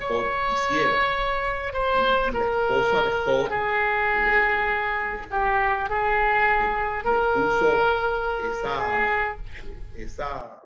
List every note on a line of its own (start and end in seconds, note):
0.00 1.73 C#5
1.73 2.32 C5
2.33 3.50 A#4
3.50 5.26 G#4
5.30 5.89 G4
5.89 7.04 G#4
7.04 8.78 A#4
8.78 9.37 G#4